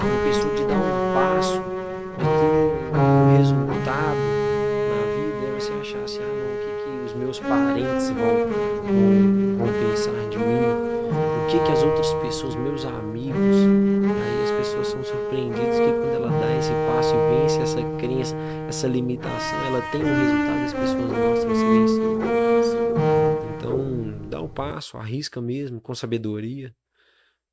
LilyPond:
\new Staff \with { instrumentName = "double bass" } { \time 4/4 \tempo 4 = 81 gis4 fis2 dis4 | cis4 gis2.~ | gis2 cis'8 c'8 ais8 gis8 | g4 gis4 ais4 dis4~ |
dis2 g4 gis4~ | gis4 ais4 dis2~ | dis2 dis'4 d'4 | c'8 ais8 a4 ais4 dis4 | }